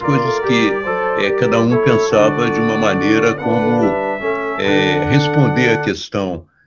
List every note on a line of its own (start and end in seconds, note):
0.00 0.22 A#3
0.00 0.42 F4
0.00 0.83 A#4
0.00 1.69 D5
0.22 0.43 A3
0.42 0.85 G3
0.42 0.84 G4
0.83 1.25 F#3
0.83 1.24 A4
0.83 1.25 C5
1.24 1.68 G3
1.24 1.66 G4
1.24 1.68 A#4
1.69 2.11 A3
1.69 2.10 E4
1.69 3.36 A4
1.69 2.11 C#5
2.10 2.98 D3
2.10 3.37 F#4
2.10 3.37 D5
2.98 3.18 D4
3.18 3.39 C#4
3.36 3.60 B3
3.36 4.19 D4
3.36 4.20 B4
3.36 3.79 F#5
3.60 3.77 A3
3.77 4.20 G3
3.77 4.66 E5
4.19 4.63 A3
4.19 4.61 C#4
4.19 5.90 A4
4.66 5.90 D3
4.66 5.90 D4
4.66 5.90 F#5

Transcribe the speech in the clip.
coisas que é, cada um pensava de uma maneira como é, responder à questão